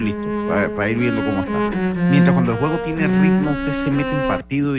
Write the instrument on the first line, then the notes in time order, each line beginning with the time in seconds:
cello
0.00 G#3
0.99 C#4
1.47 G#3
1.73 F#3
1.95 F3
2.47 A#3
2.98 F#3
3.44 C#4
3.94 C4